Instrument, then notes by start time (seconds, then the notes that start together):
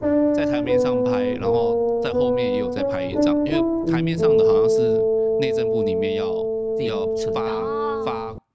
tuba
0.01 D4
0.66 B3
1.42 A#3
2.12 B3
2.77 C#4
3.15 D4
3.51 E4
3.83 E3
4.17 A3